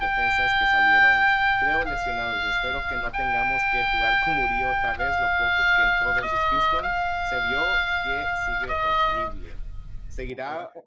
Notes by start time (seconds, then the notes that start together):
0.00 G5
1.85 F5
3.13 G5
4.98 F5
6.21 D#5
6.82 F5
8.67 D#5